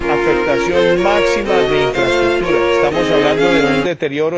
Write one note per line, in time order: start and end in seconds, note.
0.00 0.23 A#3
0.00 0.23 C#4
0.00 0.47 F4
0.00 0.73 A#4
0.24 0.47 C4
0.24 0.48 D#4
0.47 0.72 C#4
0.47 1.45 F4
0.47 0.71 A#4
0.72 0.96 C4
0.72 0.96 A4
0.72 0.96 C5
0.96 1.44 A#3
0.96 1.45 A#4
0.96 1.44 C#5
1.44 1.68 C4
1.44 1.94 F#4
1.44 1.70 A4
1.44 1.93 D#5
1.70 1.94 A#3
1.70 1.93 A#4
1.93 2.42 A3
1.93 2.91 F4
1.93 2.41 C5
1.93 2.42 F5
2.42 2.91 A#3
2.42 2.92 A#4
2.42 2.91 C#5
2.91 3.39 C4
2.91 3.38 D#4
2.91 3.86 G#4
2.91 3.36 D#5
3.36 3.60 C#4
3.36 3.86 C#4
3.36 3.85 F5
3.60 3.84 C4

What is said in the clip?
afectación máxima de infraestructura. Estamos hablando de un deterioro